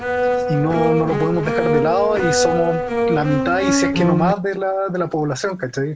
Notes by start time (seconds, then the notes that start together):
0.00 B3
0.73 A#3
1.09 G#3
1.44 A#3
2.17 B3
2.88 A#3
3.23 C4
3.58 C#4
3.94 F3